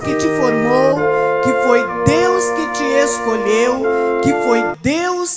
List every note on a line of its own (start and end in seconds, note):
0.00 0.94 D#3
0.00 0.95 G4
0.00 0.96 A#4
0.00 0.95 D#5
0.94 1.88 A3
0.94 3.81 F4
0.94 1.88 C5
0.94 1.88 F5
1.88 3.77 A#3
1.88 3.79 A#4
1.88 3.79 D5
3.77 4.72 A3
3.77 4.28 C4
3.83 4.74 F4
3.83 4.74 F5
4.28 4.74 D4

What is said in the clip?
que te formou, que foi Deus que te escolheu, que foi Deus